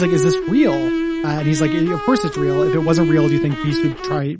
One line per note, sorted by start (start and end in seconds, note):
0.00 0.41 F#4
0.41 1.35 E4
1.38 1.85 D#4
1.86 2.33 G#4
2.33 2.77 F#4
2.77 3.48 E4
3.51 3.69 D#4
3.69 3.93 E4
3.98 4.19 F#4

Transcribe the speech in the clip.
like, is this real? Uh, and he's like, of course it's real. If it wasn't real, do you think Beast would try